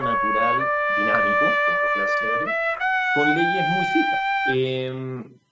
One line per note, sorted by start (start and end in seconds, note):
0.00 0.59 C#5
0.59 2.46 D5
2.46 2.75 E5
2.79 3.36 F#5
3.36 4.54 G5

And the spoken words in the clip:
natural dinámico, como los glaciares, con leyes muy fijas. Em,